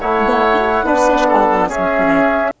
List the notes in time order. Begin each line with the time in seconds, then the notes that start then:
0.00 A3 E4 C#5 F#5
0.82 B3 D4 B4
1.27 A4
1.66 C#4 G#4 E5